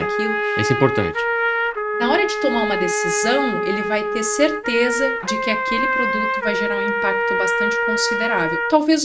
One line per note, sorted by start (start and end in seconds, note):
0.00 1.14 G#4
1.14 1.72 A#4
1.75 4.63 G#4
4.63 5.22 A#4
5.27 6.41 C5
6.41 8.74 A#4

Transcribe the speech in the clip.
naquilo. Esse é importante na hora de tomar uma decisão, ele vai ter certeza de que aquele produto vai gerar um impacto bastante considerável. Talvez